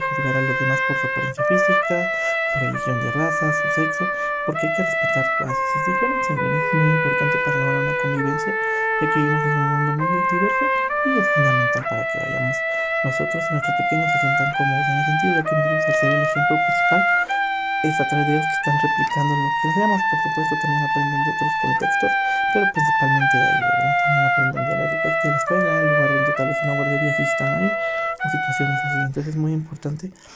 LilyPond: \new Staff \with { instrumentName = "trumpet" } { \time 4/4 \tempo 4 = 66 c''4. d''8 e''4 d''4~ | d''4 e''4 c''4 b'4~ | b'4 a'2 c''4 | d''4 e''2 f''4 |
g''4 dis''4 f''4 g''4~ | g''8 a''8 ais''4 a''2 | g''4 a''8 g''8 f''4 e''4 | d''4 e''2 fis''4 | }